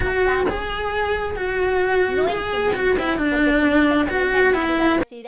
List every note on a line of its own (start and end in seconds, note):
0.00 0.45 F#4
0.49 1.36 G#4
1.36 2.27 F#4
2.27 2.73 G#4
2.74 2.96 F#4
2.98 3.17 E4
3.17 4.08 D4
4.09 4.53 F#4
4.53 4.99 E4